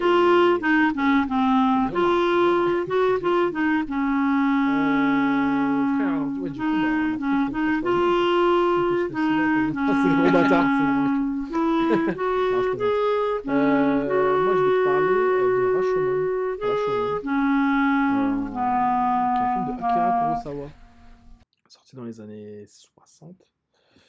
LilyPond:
\new Staff \with { instrumentName = "clarinet" } { \time 4/4 \tempo 4 = 94 f'4 dis'8 cis'8 c'4 f'4~ | f'8 fis'8 f'8 dis'8 cis'2~ | cis'2~ cis'16 dis'4 cis'8 dis'16~ | dis'16 f'2 dis'4 cis'8.~ |
cis'2 e'4 fis'4 | gis'4 cis'4 fis'2~ | fis'2 gis'4 cis'4~ | cis'4 b2 ais4 | }